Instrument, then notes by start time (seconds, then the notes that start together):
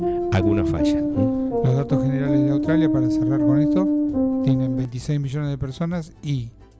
tuba
0.00 F4
0.38 E4
0.76 D4
1.15 C4
1.51 A#3
1.89 C4
2.25 D4
2.64 D#4
3.37 D4
4.13 C4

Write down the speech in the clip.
alguna falla. Los datos generales de Australia, para cerrar con esto, tienen 26 millones de personas y